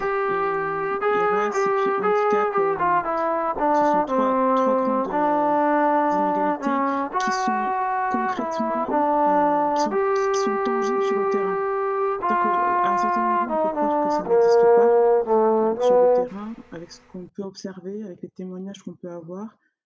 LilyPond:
\new Staff \with { instrumentName = "trombone" } { \time 4/4 \tempo 4 = 118 g'2 gis'4 g'4 | gis'4 g'8 f'8 e'4 d'4 | c'2 d'2~ | d'4 cis'4 fis'2~ |
fis'8 e'4 d'2 g'8~ | g'1 | f'2~ f'8 dis'8 d'4 | ais2 a4 b4 | }